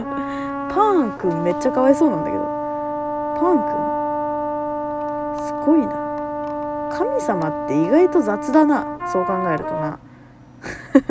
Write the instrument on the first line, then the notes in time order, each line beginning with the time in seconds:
trombone
0.00 C#4
1.22 D4
8.99 F4
9.61 D#4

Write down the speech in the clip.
パーンくんめっちゃかわいそうなんだけど。パーンくん？すごいな。神様って意外と雑だな。そう考えるとな。